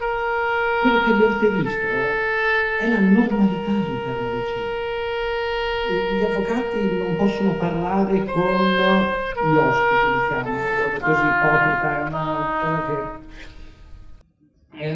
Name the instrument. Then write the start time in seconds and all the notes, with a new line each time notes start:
oboe
0.00 A#4
1.64 A4
3.30 A#4
8.26 C5
9.35 A#4
10.44 A4
11.00 F4
12.11 D#4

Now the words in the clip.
Quello che avete visto è la normalità all'interno dei centri gli avvocati non possono parlare con gli ospiti, li chiamano, modo così ipocrita, è una cosa che eh,